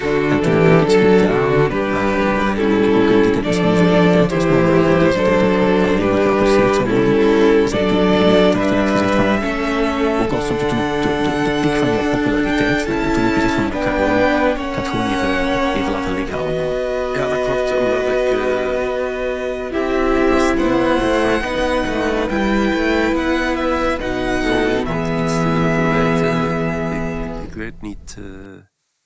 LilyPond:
<<
  \new Staff \with { instrumentName = "violin" } { \time 4/4 \tempo 4 = 70 a'2 b'4 a'4 | d''4 c''2 b'4 | a'4 d''4 e''2 | fis''2~ fis''8 g''8 a''4 |
g''4 fis''2 dis''4~ | dis''2. e''4 | fis''2 g''4 fis''8 e''8 | fis''4 e''2. | }
  \new Staff \with { instrumentName = "violin" } { \time 4/4 fis'8 g'8 a'8 fis'8 g'4 e'4 | a'4 g'4 a'4 g'4 | e'4 a'4 b'4 a'4~ | a'1 |
b'4 cis''2 b'4~ | b'2. g'4 | c''4 b'2.~ | b'8 a'8 gis'2. | }
  \new Staff \with { instrumentName = "viola" } { \time 4/4 d'2. cis'4 | d'4 e'4 d'2 | cis'4 d'2 cis'4 | d'2. e'4 |
d'4 cis'2 fis'4~ | fis'2. e'4~ | e'4 dis'4 e'2 | dis'4 b2. | }
  \new Staff \with { instrumentName = "cello" } { \time 4/4 d8 e8 fis8 d8 g2 | f4 e4 fis4 g4~ | g4 fis4 g4 a4 | d2 d'4 cis'4 |
b4 ais2 b4~ | b2. c'4 | b8 a8 b8 a8 g8 a8 b4 | b,4 e2. | }
>>